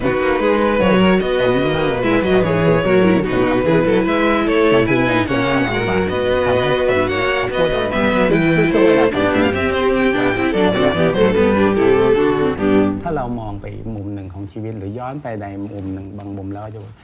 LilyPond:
<<
  \new Staff \with { instrumentName = "violin" } { \time 4/4 \tempo 4 = 148 b'2 cis''4 dis''4~ | dis''4 e''8 dis''8 cis''2 | b'2 e''4 cis''4 | gis''4 fis''2 dis''4~ |
dis''4 e''8 fis''4 dis''4 e''8~ | e''8 g''4 c''4 d''8 e''16 f''16 e''8 | c''8 g''4. d''4. c''8 | b'4 a'2 g'4 | }
  \new Staff \with { instrumentName = "violin" } { \time 4/4 fis'4 gis'8 b'4 ais'8 b'4~ | b'2. ais'4 | fis'4 gis'8 a'8 b'4 a'4 | b'4 cis''4 ais'4 b'4~ |
b'4. cis''4 b'4.~ | b'4. a'4 g'4.~ | g'2 a'8 fis'8 g'8 a'8~ | a'8 g'4. fis'4 d'4 | }
  \new Staff \with { instrumentName = "viola" } { \time 4/4 dis'2 fis'2~ | fis'4 e'8 fis'8 gis'4 fis'8 e'8 | dis'4 e'2.~ | e'8 dis'8 cis'4 fis'2~ |
fis'2.~ fis'8 b8~ | b8 e'2 d'4 c'8~ | c'4 d'8 e'8 d'8 c'8 b8 a8 | b8 d'8 e'8 a8 d'8 c'8 b4 | }
  \new Staff \with { instrumentName = "cello" } { \time 4/4 b8 ais8 gis4 fis4 b4 | ais4 gis8 fis8 e4 fis4 | b,4 e8 fis8 gis4 a4 | e'4 ais4 gis8 fis8 b4~ |
b4. ais4 b8 a8 g8 | fis8 e4 a4 b4 c'8~ | c'4 b8 c'8 fis8 d8 e8 fis8 | g4 c4 d4 g,4 | }
>>